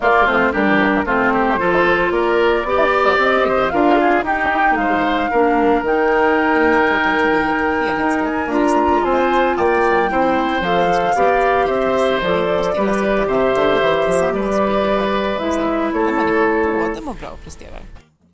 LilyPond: <<
  \new Staff \with { instrumentName = "flute" } { \time 4/4 \tempo 4 = 113 d''8 c''8 ais'4 c''2 | d''2 dis''4 f''4 | g''4 f''2 g''4~ | g''2.~ g''8 gis''8 |
ais''4 gis''4 g''2 | f''2 e''4 d''4~ | d''4 e''2 d''4~ | d''4 e''4 cis''2 | }
  \new Staff \with { instrumentName = "oboe" } { \time 4/4 f'4 g'4 f'8 g'8 a'4 | ais'4 d''4. c''8 ais'8 gis'8 | g'4 c''4 ais'2~ | ais'1~ |
ais'4 c''4 d''4 c''4~ | c''4 d''4 c''2 | b'4 c''2 b'4~ | b'2 a'2 | }
  \new Staff \with { instrumentName = "clarinet" } { \time 4/4 ais8 c'8 d'4 c'4 f'4~ | f'4 g'2 f'4 | dis'2 d'4 dis'4~ | dis'1 |
f'2. e'4 | a'4 g'2 a'4 | g'1~ | g'4 e'2. | }
  \new Staff \with { instrumentName = "bassoon" } { \time 4/4 ais8 a8 g4 a4 f4 | ais4 b4 c'4 d'4 | dis'4 gis4 ais4 dis4~ | dis2. dis'4 |
d'4 c'4 ais4 c'4 | f4 b4 c'4 f4 | g4 c8 d8 e8 f8 g4~ | g4 gis4 a2 | }
>>